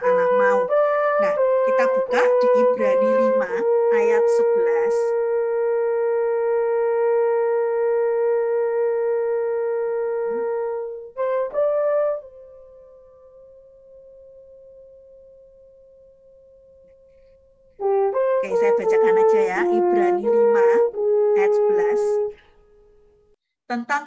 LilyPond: \new Staff \with { instrumentName = "horn" } { \time 4/4 \tempo 4 = 86 b'4 d''4 c''4 b'4 | c''4 ais'2.~ | ais'1~ | ais'1 |
c''8 d''4 c''2~ c''8~ | c''1~ | c''4. g'8 c''8 ais'8 a'4 | f'4 ais'4 gis'2 | }